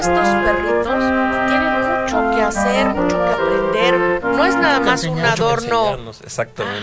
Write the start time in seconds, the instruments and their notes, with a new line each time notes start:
0.00 bassoon F3, clarinet F4, oboe G#4, flute F5
0.21 bassoon G3
0.40 bassoon G#3, flute C5
0.64 bassoon A#3, flute D5
0.86 bassoon C4, clarinet C4, oboe G4, flute D#5
1.27 bassoon C3
1.71 bassoon C4
2.09 bassoon A3, oboe F4, flute F5
2.53 bassoon G3, clarinet A#3, oboe G4, flute D#5
2.74 clarinet C4, oboe A4
2.93 bassoon F3, clarinet D4, oboe A#4, flute D5
3.15 clarinet A#3
3.36 bassoon E3, clarinet G4, flute C5
3.78 bassoon F3, clarinet F4, oboe A4
4.19 bassoon A#2, clarinet C#4, oboe F4, flute A#4